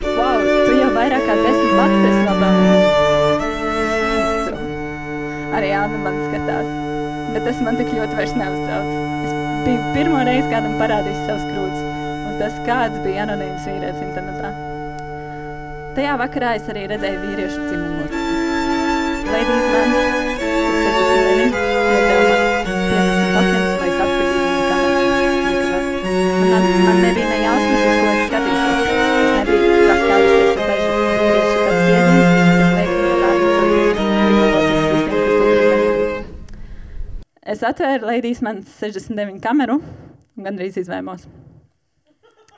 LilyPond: <<
  \new Staff \with { instrumentName = "violin" } { \time 4/4 \tempo 4 = 53 d''4 cis''4 d''4 e''4 | fis''1~ | fis''1~ | fis''1 |
a''4 gis''4 a''4 f''4 | fis''4 gis''2 ais''4 | gis''4 fis''4 f''4 dis''4 | f''4 cis''4 dis''4 c''4 | }
  \new Staff \with { instrumentName = "violin" } { \time 4/4 a'1~ | a'1~ | a'1~ | a'1~ |
a'4 b'4 cis''4 b'4 | cis''1 | c''4 ais'4 gis'8 ais'8 c''4~ | c''4. ais'16 gis'16 ais'4 gis'4 | }
  \new Staff \with { instrumentName = "viola" } { \time 4/4 fis'4 e'4 d'4. cis'8 | d'1~ | d'1~ | d'1 |
e'4 d'4 e'8 fis'8 gis'4 | ais'4 f'2 fis'8 f'8 | dis'4 cis'8 dis'8 f'8 g'8 gis'4~ | gis'4 f'4 dis'2 | }
  \new Staff \with { instrumentName = "cello" } { \time 4/4 d'4 a8 g8 fis8 d8 a4 | d1~ | d1~ | d2. d'4 |
cis'4 b4 a4 gis4 | fis4 cis'2 fis4 | gis4 ais8 c'8 cis'4 gis4 | f4 ais8 gis8 g8 dis8 gis4 | }
>>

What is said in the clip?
wow, tu jau vairāk kā desmit latus esi nopelnījis. Izcili. Arī Anna man skatās. Bet tas man tik ļoti vairs neuztrauc. Es biju pirmo reizi kādam parādījis savus krūtis, un tas kāds bija anonīms vīrietis internetā. Tajā vakarā es arī redzēju vīriešu dzimumu locekli. Ladies man 69 iedeva man 50 tokens, lai es apskatītu viņa kameru iekavās. Man, man nebija ne jausmas, uz ko es skatīšos. Es nebiju saskārusies ar dažu vīriešu dabas iezīmi, kas liek viņiem rādīt savus dzimumu dzimumu locekļus visiem, kas to grib vai negrib. Es atvēru Latvijas man 69 kameru un gandrīz izvēmos.